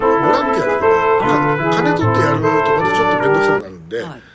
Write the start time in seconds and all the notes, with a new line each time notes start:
0.00 A3 C4 E4 A4
0.21 B3 D4
0.40 C4 E4 A4
0.59 B3 G#4 B4
0.79 A3 A4 C5
1.20 D3 F4 B4
1.58 E3 E4 G#4
1.81 D4
1.99 A2 C4 E4 A4
2.40 A3 E4 A4 C5
2.80 F#3 D4 D5
3.19 G3 G4 A#4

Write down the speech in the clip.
ボランティアだから金取ってやるとまたちょっと面倒くさくなるんで、はい。